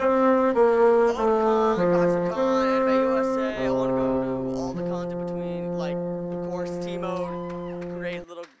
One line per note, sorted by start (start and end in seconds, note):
0.00 0.54 C4
0.54 1.13 A#3
1.17 1.75 A3
1.75 2.34 F3
2.34 3.51 C4
3.56 4.72 C3
4.72 8.24 F3